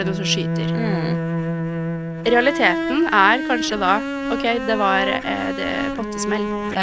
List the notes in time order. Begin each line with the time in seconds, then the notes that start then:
0.00 E3
2.24 E4
2.96 D#4
3.73 C#4
4.46 C4
5.22 C#4
5.97 G#3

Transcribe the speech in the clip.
det noe som skyter. Mm. Realiteten er kanskje da ok, det var eh, pottesmell fra